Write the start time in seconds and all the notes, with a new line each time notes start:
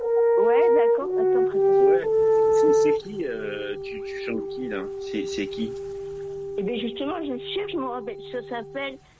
0.00 A#4
1.01 F#4
1.51 G4
2.02 A4
3.01 G4